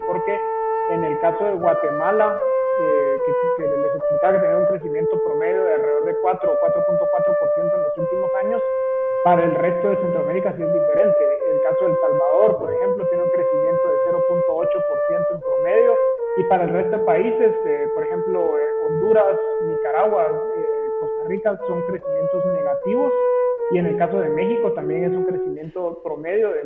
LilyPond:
\new Staff \with { instrumentName = "horn" } { \time 4/4 \tempo 4 = 75 a'2 d''4 c''4 | b'8 cis''8 d''4 a'2 | d''2 c''2~ | c''4~ c''16 d''4 c''4. b'16~ |
b'16 c''2 d''4 c''8.~ | c''16 ais'8 a'2.~ a'16~ | a'2. b'8 cis''8~ | cis''8 b'4 ais'16 gis'16 ais'4 fis'4 | }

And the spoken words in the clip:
porque en el caso de Guatemala, eh, que, les explicaba que tenía un crecimiento promedio de alrededor de 4 o 4.4% en los últimos años, para el resto de Centroamérica sí es diferente. El caso de El Salvador, por ejemplo, tiene un crecimiento de 0.8% en promedio y para el resto de países, eh, por ejemplo, eh, Honduras, Nicaragua, Costa Rica, son crecimientos negativos. Y en el caso de México también es un crecimiento promedio de